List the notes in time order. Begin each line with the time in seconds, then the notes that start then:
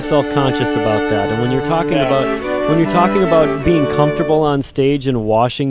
0.00 D4 A4 F#5
1.23 D3
2.00 A3 C#4 E5
2.23 G4
2.38 B3 D4 F#4 D5
2.65 A3
2.81 G3 B4 E5
3.19 A3 C#4 A4
3.40 G4
3.60 D3 A3 F#4 D5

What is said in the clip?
self-conscious about that. And when you're talking Yeah. about when you're talking about being comfortable on stage and washing